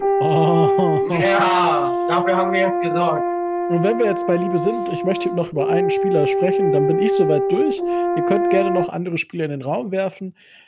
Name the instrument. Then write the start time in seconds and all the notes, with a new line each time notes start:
horn
0.00 G4
1.14 F4
5.55 G4
7.77 F4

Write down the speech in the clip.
Oh. Ja, dafür haben wir jetzt gesorgt. Und wenn wir jetzt bei Liebe sind, ich möchte noch über einen Spieler sprechen, dann bin ich soweit durch. Ihr könnt gerne noch andere Spieler in den Raum werfen.